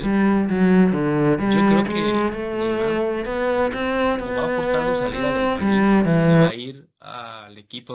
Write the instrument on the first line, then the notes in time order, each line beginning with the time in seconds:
cello
0.02 G3
0.49 F#3
0.92 D3
1.38 G3
1.87 G#3
2.32 A3
3.25 B3
3.73 C4
4.19 B3
5.12 C4
5.60 G3
6.05 E3